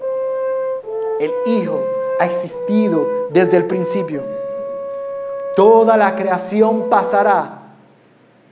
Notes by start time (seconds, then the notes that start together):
0.00 C5
0.83 A4
1.24 B4
1.65 C5
2.50 B4
3.31 A4
3.69 B4
4.11 C#5
6.58 B4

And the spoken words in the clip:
El Hijo ha existido desde el principio. Toda la creación pasará,